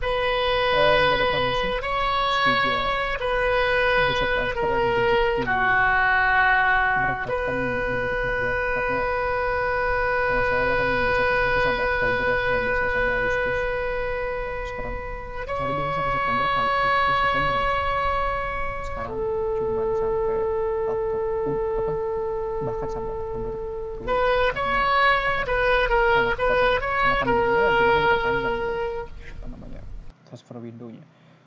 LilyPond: \new Staff \with { instrumentName = "oboe" } { \time 4/4 \tempo 4 = 66 b'2 cis''4. b'8~ | b'4 ais'4 fis'2 | b'1~ | b'1~ |
b'4 cis''2.~ | cis''4 a'2.~ | a'2~ a'8 b'8 cis''4 | b'8 ais'8 b'8 cis''8 ais'2 | }